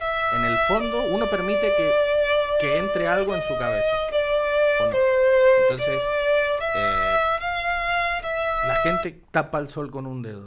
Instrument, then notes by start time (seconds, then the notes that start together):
violin
0.00 E5
0.79 D5
3.29 D#5
4.11 D5
4.92 C5
5.78 D5
6.60 E5
7.40 F5
8.23 E5